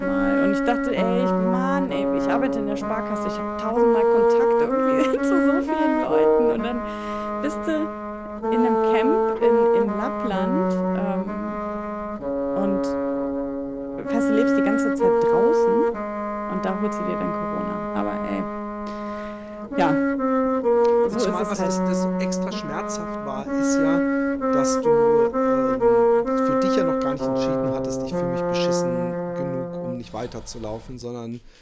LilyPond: \new Staff \with { instrumentName = "bassoon" } { \time 4/4 \tempo 4 = 64 cis'4 fis4 cis4 gis4 | ais4 c'8 cis'8 dis'8 dis8 gis4~ | gis4 a4 ais8 gis8 fis4 | gis4 cis2 cis'4 |
ais4 gis2.~ | gis4 cis'8 c'8 ais8 gis8 fis4 | gis4 cis'4 c'8 ais8 c'8 ais8 | c'4 c4 f2 | }